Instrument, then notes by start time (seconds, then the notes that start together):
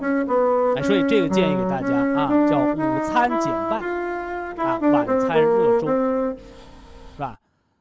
bassoon
0.00 C#4
0.27 B3
0.77 C#4
1.29 F#3
1.79 C#4
2.27 D4
2.77 D#4
3.28 E4
3.80 F4
4.57 E4
4.80 D4
5.06 C4
5.32 A#3
5.85 C4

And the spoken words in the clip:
哎，所以这个建议给大家啊，叫午餐减半，啊，晚餐热粥，是吧？